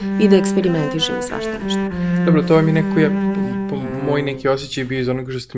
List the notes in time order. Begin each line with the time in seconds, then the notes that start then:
0.00 G3
0.66 C4
0.98 B3
1.31 A3
1.59 G3
1.90 F3
2.54 G3
3.78 C3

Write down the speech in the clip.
I da eksperimentišem i svašta nešto. Dobro, to mi neko je, po, po, moj neki osjećaj bio iz onoga što ste